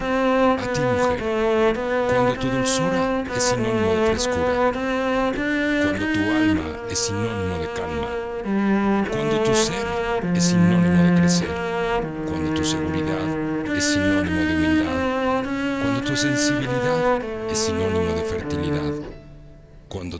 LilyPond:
\new Staff \with { instrumentName = "cello" } { \time 4/4 \tempo 4 = 101 c'4 b4 a4 b4 | c'4. b8 a4 b4 | c'4 d'4 dis'4 ais4~ | ais2~ ais16 g4 a8.~ |
a16 ais4 f2 ais8.~ | ais16 dis2~ dis8. d'4 | dis'4 c'4 cis'4 d'4 | b4 a2 d4 | }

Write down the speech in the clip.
A ti mujer, cuando tu dulzura es sinónimo de frescura, cuando tu alma es sinónimo de calma, cuando tu ser es sinónimo de crecer, cuando tu seguridad es sinónimo de humildad, cuando tu sensibilidad es sinónimo de fertilidad, cuando